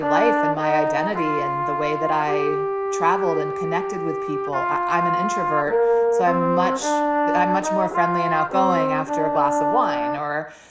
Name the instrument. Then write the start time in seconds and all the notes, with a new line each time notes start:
trombone
0.01 D4
0.57 D#4
1.15 F4
2.26 G4
4.52 F4
5.68 A#3
6.24 C4
6.80 D4
7.62 D#4
7.93 F4
8.51 C4
9.06 D4